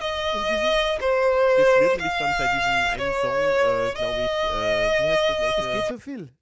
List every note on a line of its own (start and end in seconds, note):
0.00 0.98 D#5
1.00 1.98 C5
1.99 2.97 F5
2.98 3.95 C#5
3.95 5.91 D#5